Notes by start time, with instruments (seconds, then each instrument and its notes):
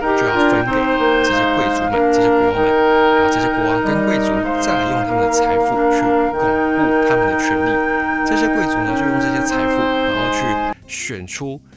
0.00 bassoon D#4, clarinet G4, oboe A#4, flute G5
0.32 bassoon D4, clarinet F4
0.65 bassoon C4, clarinet D#4, oboe C5
0.98 bassoon A#3
1.30 bassoon G#3, flute F5
1.90 bassoon A#3, clarinet D4, oboe A#4
2.52 bassoon D#3, clarinet D#4, flute G5
3.81 bassoon G3, flute D#5
4.42 bassoon G#3, oboe C5, flute F5
5.07 bassoon A#3, oboe A#4
5.71 clarinet D4
6.31 bassoon D#3, clarinet D#4, flute G5
8.22 bassoon D#4
8.85 bassoon C#4
9.48 bassoon C4, oboe C5
10.14 bassoon G#3, flute G#5